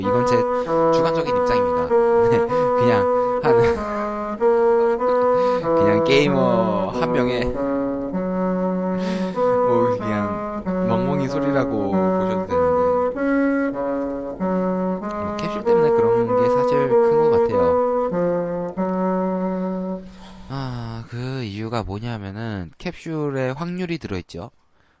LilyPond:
\new Staff \with { instrumentName = "bassoon" } { \time 4/4 \tempo 4 = 96 b4 e4 b4 ais4 | b4. ais8 gis4 ais4 | b4 e4 fis4 b,4 | cis4 fis2 b4 |
gis4 fis4 cis4 fis4 | b4 cis'4 cis4 fis4 | gis4 ais4 b4 ais4 | b4 f4 fis2 | }